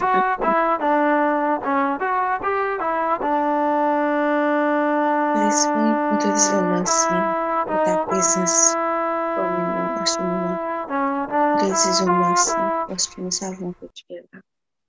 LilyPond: \new Staff \with { instrumentName = "trombone" } { \time 4/4 \tempo 4 = 149 fis'4 e'4 d'2 | cis'4 fis'4 g'4 e'4 | d'1~ | d'1~ |
d'4 e'2 dis'4 | e'1~ | e'2. cis'4 | d'4 e'4 f'4 e'4 | }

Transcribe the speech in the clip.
L'Esprit, nous te disons merci pour ta présence parmi nous à ce moment. Nous te disons merci parce que nous savons que tu es là.